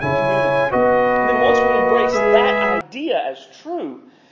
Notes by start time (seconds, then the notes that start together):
0.00 C#3 E4 C#5 G#5
0.70 B3 F#4 B4 D#5
1.43 A#3
2.11 G#3 G#4 E5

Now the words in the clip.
community. And then once we embrace that idea as true,